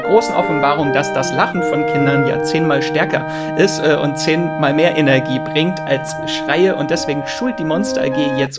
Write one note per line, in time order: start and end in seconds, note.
0.00 0.38 A#3
0.00 0.80 D4
0.00 7.69 A#4
0.00 0.79 F5
0.41 0.79 G#3
0.80 1.19 G3
0.80 1.55 D#4
0.80 1.54 G5
1.19 1.56 F3
1.54 1.94 D#3
1.54 3.08 A#3
1.54 2.31 F5
1.95 2.32 D3
2.31 6.17 D#3
2.31 8.08 G5
3.10 8.47 D#4
6.18 6.95 D#4
6.95 7.71 C#4
7.71 8.47 C4
7.71 8.47 C5
8.10 8.47 G#5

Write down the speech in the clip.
großen Offenbarung, dass das Lachen von Kindern ja zehnmal stärker ist äh, und zehnmal mehr Energie bringt als Schreie. Und deswegen schult die Monster AG jetzt